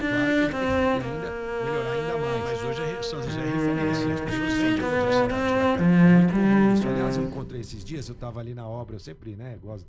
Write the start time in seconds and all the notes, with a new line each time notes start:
0.00 D4
0.52 C4
1.01 A#3
3.26 D#3
4.29 D#4
4.80 B3
5.30 C4
5.78 F3
6.32 G3
6.80 C3